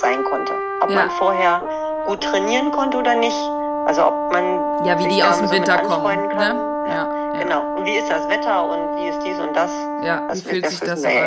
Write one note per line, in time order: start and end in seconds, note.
0.00 1.06 G4
1.06 1.61 F4
1.63 2.17 D#4
2.20 10.33 D4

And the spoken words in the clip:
sein konnte. Ob Ja. man vorher gut trainieren konnte oder nicht. Also, ob man Ja, wie sich die aus dem so Winter kommen, Kann. ne? Ja, ja. Genau. Und wie ist das Wetter und wie ist dies und das? Ja, das, wie fühlt das sich das wir ja an?